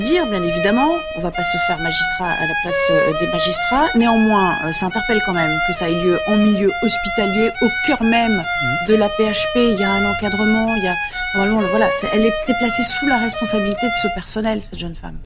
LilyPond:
\new Staff \with { instrumentName = "violin" } { \time 4/4 \tempo 4 = 135 dis''2. f''4 | fis''4 gis''4 cis''4 dis''4 | f''8 fis''8 gis''2 fis''4 | f''4 dis''2 f''4~ |
f''4 fis''4 gis''8 fis''8 f''4 | dis''2 f''4 fis''4 | gis''4 fis''4 cis''4 dis''4 | f''4 fis''4 dis''4 f''4 | }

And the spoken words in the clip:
dire, bien évidemment. On ne va pas se faire magistrat à la place euh, des magistrats. Néanmoins, euh, ça interpelle quand même que ça ait lieu en milieu hospitalier, au cœur même mhm. de la PHP. Il y a un encadrement. Il y a normalement, voilà, elle était placée sous la responsabilité de ce personnel, cette jeune femme.